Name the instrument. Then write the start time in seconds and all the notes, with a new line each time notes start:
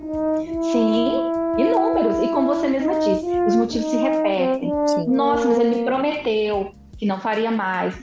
horn
0.00 D#4
0.46 E4
2.77 D#4
3.21 F4
3.70 D#4
4.36 C4
4.60 D4
5.05 A#3